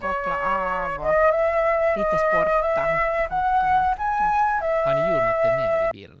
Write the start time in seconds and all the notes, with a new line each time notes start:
0.01 C#5
1.01 D#5
1.31 E5
1.97 D#5
2.62 E5
3.29 F#5
3.97 G#5
4.61 E5